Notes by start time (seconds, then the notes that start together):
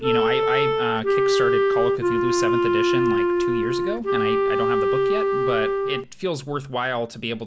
0.00 A4
1.03 G4
1.99 F4
4.03 G4